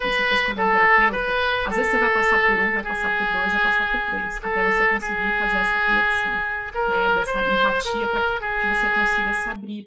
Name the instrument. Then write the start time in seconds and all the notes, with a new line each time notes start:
oboe
0.00 B4
0.57 A4
1.12 B4
1.70 A4
2.83 G#4
4.42 A4
5.01 G#4
6.74 A#4
7.26 C5
7.84 A#4
8.40 G#4